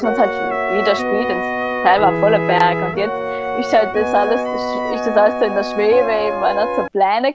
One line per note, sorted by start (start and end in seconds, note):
0.00 0.97 A#3
0.00 1.95 F#4
0.00 0.98 C#5
0.00 0.51 F#5
0.51 0.99 E5
0.97 1.95 B3
0.97 2.95 B4
0.97 1.97 D#5
1.95 2.92 E3
1.95 2.94 G#4
1.95 2.95 E5
2.92 3.91 A#3
2.92 5.90 F#4
2.92 3.93 C#5
2.92 3.95 F#5
3.93 5.90 B3
3.93 5.90 D#5
3.93 4.44 G#5
4.45 4.93 B5
4.93 6.88 G#5
5.90 6.88 C#4
5.90 6.88 F4
5.90 6.39 C#5
6.40 6.88 B4